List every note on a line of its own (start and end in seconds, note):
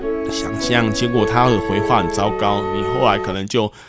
0.00 0.56 A3
0.00 1.11 C#4
0.00 1.13 E4
0.00 2.23 C#5
0.60 1.14 B3
1.13 1.70 A3
1.13 2.25 E4
1.13 3.35 A4
1.70 2.24 G#3
2.23 3.35 F#3
2.23 3.35 F#4
2.23 3.34 D#5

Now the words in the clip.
想象，结果他的回话很糟糕，你后来可能就。